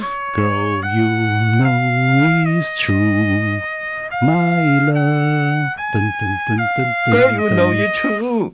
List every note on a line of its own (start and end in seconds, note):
0.00 0.82 C#5
0.82 1.64 F#5
1.64 2.45 F5
2.45 4.09 D#5
4.11 4.93 F5
4.94 5.76 F#5
5.77 6.58 G#5
6.58 7.37 F5
7.37 8.20 D#5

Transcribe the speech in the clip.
？Girl, you know it's true. My love，噔噔噔噔噔。Girl, you know you true。